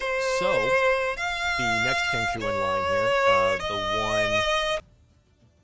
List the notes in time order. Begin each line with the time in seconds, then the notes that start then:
0.00 C5
1.17 F5
2.40 C#5
3.59 D#5